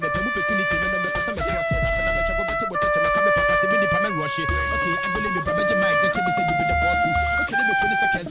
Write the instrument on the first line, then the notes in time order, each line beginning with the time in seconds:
trumpet
0.01 D5
1.39 E5
2.73 D5
4.08 C#5
5.45 D5
6.14 F5
7.51 G5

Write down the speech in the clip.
me pe mu pe feel it me no me pesa me trot rap and me chago bete bote me ka be papa te me di pa me rush it. Okay, I believe me brother Mike that me say you be the boss. Okay, they be 20 seconds